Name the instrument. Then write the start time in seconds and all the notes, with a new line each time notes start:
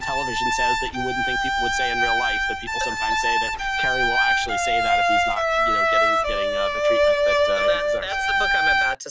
violin
0.00 A5
0.93 G5
2.66 A5
3.58 G5
4.48 F5
5.35 E5
6.24 D5
8.08 G5